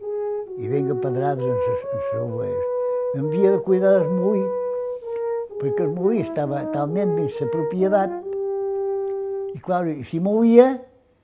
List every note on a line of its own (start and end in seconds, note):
0.00 0.46 G#4
0.46 1.37 F#4
1.37 1.81 B4
1.81 2.27 C#5
2.28 3.19 B4
3.19 3.65 A#4
3.66 5.02 B4
5.02 5.47 A#4
5.50 5.96 G#4
5.96 6.16 F#4
6.16 6.39 E4
6.41 6.86 D#4
6.86 7.31 G#4
7.31 7.77 A#4
7.78 8.00 D#4
8.00 8.22 F4
8.22 9.59 G4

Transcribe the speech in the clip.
i venga pedrades en ses, en. Em havia de cuidar del molí, perquè el molí estava talment dins la propietat i, clar, si movia,